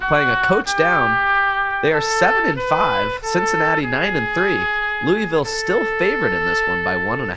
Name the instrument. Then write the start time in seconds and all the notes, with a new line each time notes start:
oboe
0.00 F#4
0.65 G4
1.91 A4
2.55 B4
3.22 A4
3.82 G#4
5.43 A4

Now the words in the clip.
playing a coach down. They are seven and five. Cincinnati nine and three. Louisville still favored in this one by one and a